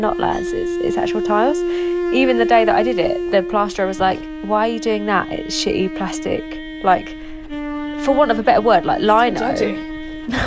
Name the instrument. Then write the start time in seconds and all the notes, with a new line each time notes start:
viola
0.00 F4
3.76 D#4
7.49 D4
8.44 D#4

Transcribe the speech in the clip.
not, lads. It's it's actual tiles." Even the day that I did it, the plasterer was like, "Why are you doing that? It's shitty plastic." Like, for want of a better word, like lino. And I